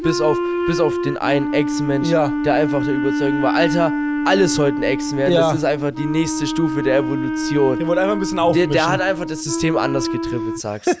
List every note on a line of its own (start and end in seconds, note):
0.00 1.18 F4
1.21 5.91 D4
5.92 9.43 D#4
9.43 10.60 E4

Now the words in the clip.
Bis auf, bis auf den einen Ex-Mensch, Ja. der einfach der Überzeugung war, Alter, alle sollten Echsen werden. Ja. Das ist einfach die nächste Stufe der Evolution. Der wollte einfach ein bisschen Der, aufmischen. der hat einfach das System anders getrippelt, sagst